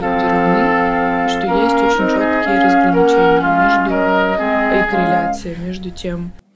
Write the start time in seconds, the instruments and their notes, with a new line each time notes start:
0.00 bassoon F3, clarinet C4, oboe A4, flute F5
1.45 bassoon A#3, clarinet C#4, oboe A#4
1.94 bassoon C4, clarinet D#4, flute D#5
2.19 oboe G#4
2.44 bassoon C#4, clarinet C#4, flute F5
2.93 bassoon A#3, oboe A#4, flute F#5
3.40 bassoon G#3, oboe F4, flute F5
3.88 bassoon F#3, oboe A#4, flute D#5
4.36 bassoon G#3, clarinet C4, oboe G#4
4.87 bassoon C#3, clarinet G#3, flute F5